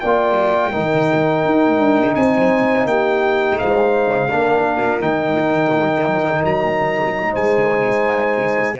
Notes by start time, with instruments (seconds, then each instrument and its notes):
0.00 tuba A#3, trombone F4, horn D5, trumpet G5
0.71 tuba D#3, trombone D#4, horn A#4
1.45 tuba D#4
1.78 tuba D4
2.15 tuba C4, horn C5, trumpet G#5
2.85 tuba A#3, horn G4, trumpet G5
3.58 tuba G#3, horn C5, trumpet F5
4.30 tuba A#3, trombone D4, horn A#4
5.00 tuba D#3, trombone D#4, trumpet G5
6.44 tuba F#3, trumpet A#5
7.31 tuba G#3, horn C5, trumpet G#5